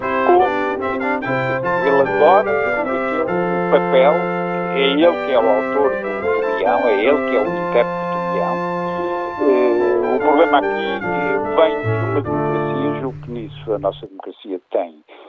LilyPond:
<<
  \new Staff \with { instrumentName = "trumpet" } { \time 4/4 \tempo 4 = 147 c''4 d''4 e''8 f''8 g''4 | a''4 g''4 f''4 e''4 | f''1~ | f''16 g''4 e''4 d''8 e''8 f''8 a''16~ |
a''16 g''4 e''4 a''4.~ a''16~ | a''1~ | a''8 g''8 f''4 g''4 f''4 | e''2 d''2 | }
  \new Staff \with { instrumentName = "horn" } { \time 4/4 g'2. c''4~ | c''4 b'4 d''4 c''4~ | c''1~ | c''16 d''4 c''4. b'8 c''8.~ |
c''16 d''4 c''2~ c''8.~ | c''2. d''4 | a'2 ais'4 a'4~ | a'4. g'8 f'2 | }
  \new Staff \with { instrumentName = "trombone" } { \time 4/4 e'4 d'4 c'8 d'8 e'4 | f'8 e'8 d'4 g'8. d'16 g'4 | a'1~ | a'16 g'2. f'8 e'16~ |
e'16 d'4 g'4 f'4.~ f'16~ | f'1 | e'4 d'4. cis'8 d'4~ | d'4 cis'4 a2 | }
  \new Staff \with { instrumentName = "tuba" } { \time 4/4 c'4 b4 c'4 c4 | f4 g4 a8 b8 c'4 | f1~ | f16 b4 c'4 g4 a8.~ |
a16 b4 c'4 f4.~ f16~ | f2 f'4 d'4 | cis'4 d'4 g4 f8 g8 | a4 a,4 d2 | }
>>